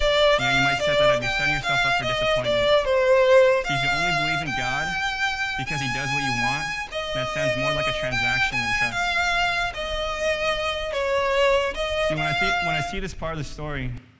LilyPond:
\new Staff \with { instrumentName = "violin" } { \time 4/4 \tempo 4 = 148 d''4 f''4 d''4 g''4 | f''4 dis''4 d''4 c''4~ | c''4 f''2 g''4~ | g''2 gis''2~ |
gis''4 dis''2. | g''4 gis''4 f''2 | dis''2. cis''4~ | cis''4 dis''4 f''2 | }